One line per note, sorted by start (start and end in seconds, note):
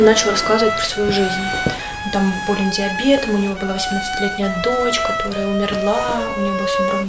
0.00 0.88 E5
0.90 1.78 F#5
1.78 3.55 G#5
3.55 4.42 F#5
4.42 5.30 E5
5.31 6.17 D#5
6.17 7.05 C#5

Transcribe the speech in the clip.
начал рассказывать про свою жизнь там болен диабетом, у него была 18-летняя дочь, которая умерла, у него был синдром